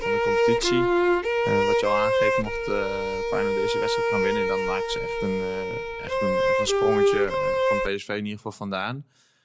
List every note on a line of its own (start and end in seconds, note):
0.00 0.61 A#4
0.63 1.23 F4
1.23 1.83 A#4
1.83 2.43 C5
2.44 6.07 A#4
6.07 6.67 C5
6.67 7.27 G4
7.28 7.87 C5